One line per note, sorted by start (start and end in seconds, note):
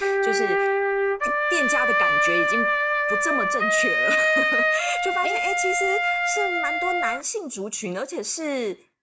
0.01 1.20 G4
1.20 3.59 D5
3.59 4.78 D#5
4.78 7.18 F5